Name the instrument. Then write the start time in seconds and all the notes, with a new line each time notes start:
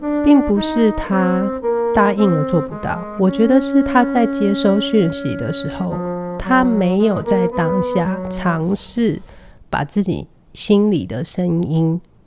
bassoon
0.00 D4
0.54 D#4
1.09 C4
1.61 A#3
2.16 C4
2.69 G#3
3.23 C#4
5.88 F3
6.44 F#3
6.97 G#3
7.24 A#3
7.50 B3
8.04 F#3